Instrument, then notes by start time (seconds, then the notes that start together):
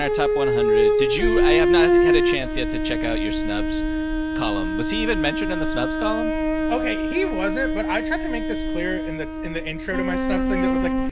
viola
0.00 G#4
1.18 F4
2.39 D#4
9.91 C4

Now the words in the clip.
our top 100. Did you? I have not had a chance yet to check out your snubs column. Was he even mentioned in the snubs column? Okay, he wasn't, but I tried to make this clear in the in the intro to my snubs thing. That was like,